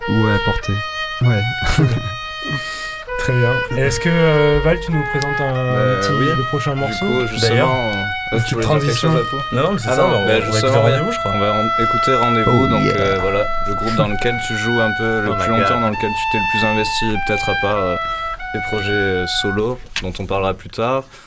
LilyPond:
\new Staff \with { instrumentName = "oboe" } { \time 4/4 \tempo 4 = 98 ais'4 dis''4 fis''4 dis''4~ | dis''4 b'4 ais'2 | gis'4 dis''2 f''4 | fis''2 dis''2 |
fis''4 e''2.~ | e''2. fis''4~ | fis''4 e''4 a''2 | g''4 e''4 fis''2 | }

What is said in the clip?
ouais, porter. Ouais. Très bien. Est-ce que euh, Val, tu nous présentes un, Euh, petit- oui. le prochain Du morceau coup, justement, euh, tu voulais dire quelque transition. chose à Non, non, c'est Ah ça, non, on, bah, on va écouter rendez-vous, je crois. On va écouter Rendez-vous, Oh, donc yeah. euh, voilà, le groupe dans lequel tu joues un peu le Oh plus longtemps, God. dans lequel tu t'es le plus investi, peut-être à part euh, tes projets euh, solo, dont on parlera plus tard.